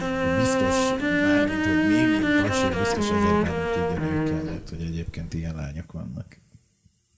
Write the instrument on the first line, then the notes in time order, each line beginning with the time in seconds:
cello
0.00 C4
1.00 D4
1.48 D#4
2.22 D4
2.47 C4
2.72 A#3
2.96 G#3
3.47 A#3
3.97 D#3